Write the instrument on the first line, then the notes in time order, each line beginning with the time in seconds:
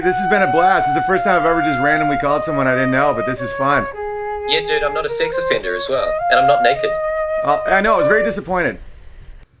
flute
0.00 F#5
1.12 F5
2.24 D#5
3.37 C#5
3.93 G#4
5.07 A#4
5.31 C5
5.62 C#5
5.92 D#5
6.18 F5
6.74 D#5
7.84 D5